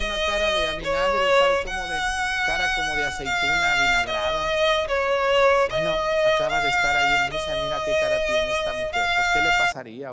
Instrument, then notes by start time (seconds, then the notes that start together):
violin
0.00 D#5
0.83 C#5
1.67 F#5
3.24 F5
4.06 D#5
4.88 C#5
5.69 D#5
6.49 F5
7.31 D#5
8.92 F5